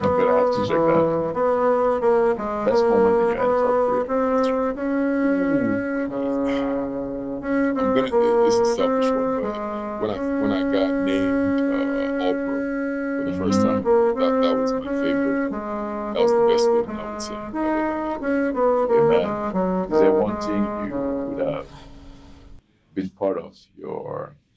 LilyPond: \new Staff \with { instrumentName = "bassoon" } { \time 4/4 \tempo 4 = 89 b4 e4 b4 ais8 gis8 | ais4 b4 c'4 cis'4~ | cis'4 cis2 cis'8 c'8 | ais4 c'4 gis4 cis'4~ |
cis'1 | c'8 ais8 c'4 cis'4 gis4 | ais4 gis4 dis'4 cis'8 b8 | ais8 gis8 fis8 dis8 gis4 cis4 | }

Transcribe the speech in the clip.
I'm gonna have to check that out. Mm-hmm. Best moment in your NFL career? Ooh, I'm gonna. It's a selfish one, but when I when I got named uh, All Pro for the first Mm. time, that that was my favorite. That was the best feeling I would say I've ever had. Amen. Is there one thing you would have been part of your